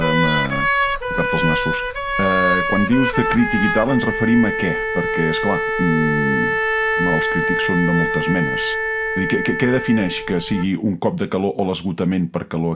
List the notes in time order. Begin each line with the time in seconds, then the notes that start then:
0.00 B4
0.49 C#5
1.01 B4
1.94 C#5
2.90 B4
3.12 A4
3.37 G#4
3.87 A4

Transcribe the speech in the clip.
una... tocar-te els nassos. Eh, quan dius de crític i tal, ens referim a què? Perquè, és clar, mm, malalts crítics són de moltes menes. És dir, què, què, defineix que sigui un cop de calor o l'esgotament per calor